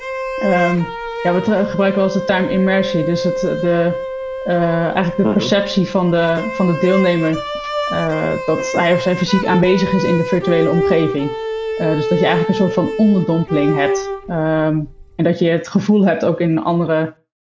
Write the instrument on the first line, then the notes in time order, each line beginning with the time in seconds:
violin
0.00 C5
0.79 A#4
1.55 C5
6.16 B4
6.36 C5
7.32 D5
8.10 C5
9.26 B4
9.43 A4
9.63 B4
10.40 G4
11.18 A4
13.46 G4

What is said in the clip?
Ehm, ja, we gebruiken wel eens de time immersie. Dus het, de, uh, eigenlijk de mhm. perceptie van de, van de deelnemer. Uh, dat hij of zij fysiek aanwezig is in de virtuele omgeving. Dus dat je eigenlijk een soort van onderdompeling hebt. Um, en dat je het gevoel hebt ook in een andere